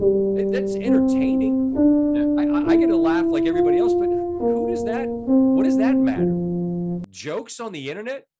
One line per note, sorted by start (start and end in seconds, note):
0.00 0.85 G3
0.85 1.74 C4
1.75 2.64 D4
2.65 3.53 E4
3.53 4.40 F4
4.40 5.26 A#3
5.26 6.14 C4
6.16 7.04 F3